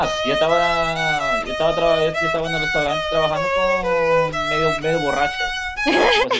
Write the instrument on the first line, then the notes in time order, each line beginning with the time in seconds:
violin
0.02 D#5
0.48 E5
0.95 F#5
1.19 E5
1.45 D#5
2.14 E5
2.44 F#5
2.88 D#5
3.35 C#5
3.83 B4
4.32 E5
4.82 F#5
5.76 G#5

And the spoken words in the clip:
Nossa, eu estava eu tava, eu estava no restaurante trabalhando com meio, meio borracho.